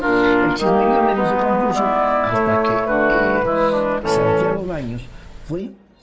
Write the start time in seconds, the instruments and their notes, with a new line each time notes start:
0.00 bassoon A#2, clarinet D4, oboe F4, flute A#4
0.57 bassoon D#3, clarinet A#3, oboe D#4, flute G4
1.15 bassoon G#3, clarinet B3, flute B4
1.74 oboe E4, flute D5
2.30 bassoon A3, clarinet A3, flute C#5
2.86 bassoon D3, oboe F#4, flute B4
3.42 bassoon E3, clarinet G#3, oboe E4
3.71 oboe D4
4.02 bassoon A2, clarinet E3, oboe C#4, flute A4